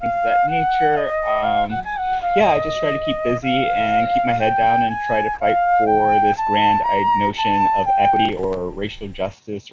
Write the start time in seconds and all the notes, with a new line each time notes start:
0.00 F5
0.48 F#5
0.96 D#5
1.42 F5
1.69 F#5
1.84 G#5
1.96 F#5
2.21 F5
2.42 D#5
3.42 F5
4.39 G5
4.88 G#5
5.40 F5
5.85 G5
6.36 A5
6.82 A#5
7.36 A5
7.84 G5